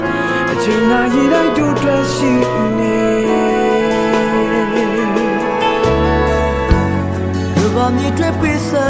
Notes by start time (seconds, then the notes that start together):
0.00 C#4 F4 G#4 C#5
0.27 C4
0.54 A#3 A#4
0.82 F#4
1.08 F3 G#4 B4
1.61 F#3 F#4 A#4
2.15 B3 B4 D#5
2.69 G#3 E4 E5
3.21 D#4 F#4 F#5
3.52 B3
3.78 E3 E4 G#5
5.39 A3 C#5 A5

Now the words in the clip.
အချိန်သာရတိုင်းတို့တွေ့ရှိနေဘာမြစ်တွေပစ္စ